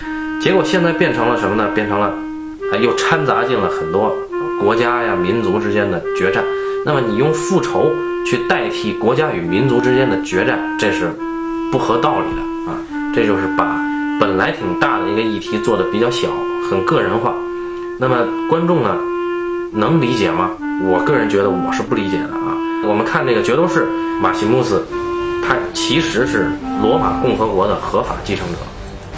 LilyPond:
\new Staff \with { instrumentName = "clarinet" } { \time 4/4 \tempo 4 = 70 dis'2. g'4~ | g'4 f'2 g'4 | f'2. d'4 | dis'4 e'2 d'4~ |
d'4 e'4 f'2~ | f'4 e'4 f'4 e'4 | d'4 c'8 d'8 e'4 f'8 e'8~ | e'4 f'4 e'8 d'8 c'4 | }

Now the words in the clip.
结果现在变成了什么呢？变成了，哎，又掺杂进了很多国家呀、民族之间的决战。那么你用复仇去代替国家与民族之间的决战，这是不合道理的啊！这就是把本来挺大的一个议题做的比较小，很个人化。那么观众呢，能理解吗？我个人觉得我是不理解的啊。我们看这个角斗士马西穆斯，他其实是罗马共和国的合法继承者。